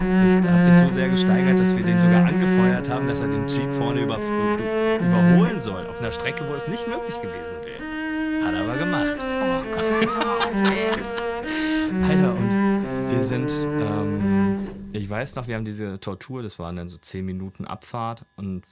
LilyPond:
\new Staff \with { instrumentName = "cello" } { \time 4/4 \tempo 4 = 131 fis4 f4 fis2 | f4 fis4 cis2~ | cis4 gis4 a4 f4 | ais1~ |
ais4 dis'2 d'4 | c'4 a4 ais4 g8 a8 | ais4 dis'4 fis4 g4 | c4 d2 g4 | }